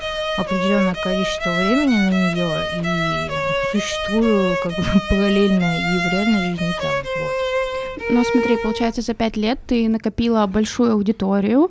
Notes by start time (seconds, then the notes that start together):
0.00 D#5
0.46 C#5
0.94 D#5
1.40 E5
1.87 F#5
2.11 E5
2.35 D#5
2.83 E5
3.29 C#5
3.74 D#5
4.21 C#5
4.69 D#5
5.59 F5
6.57 D#5
6.79 C#5
7.03 C5
7.98 A#4